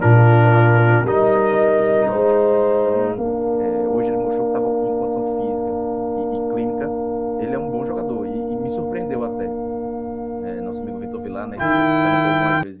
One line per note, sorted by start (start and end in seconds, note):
0.00 1.04 A#2
0.00 1.05 D4
0.00 1.03 F4
0.00 1.05 A#4
1.03 2.09 G3
1.03 3.17 D#4
1.03 2.09 A#4
1.03 2.11 D#5
2.09 3.17 G#3
2.09 3.14 C5
2.09 11.58 F5
3.14 11.59 A#3
3.14 11.57 D4
3.14 12.61 A#4
11.57 12.63 D#3
11.57 12.62 E4
11.57 12.63 G5